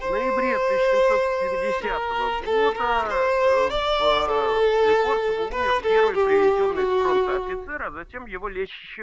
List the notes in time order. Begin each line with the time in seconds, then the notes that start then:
0.00 C5
1.81 A#4
2.45 A4
2.75 A#4
3.10 C5
3.70 D5
4.27 A4
5.51 B4
5.82 A4
6.14 G4
6.74 F#4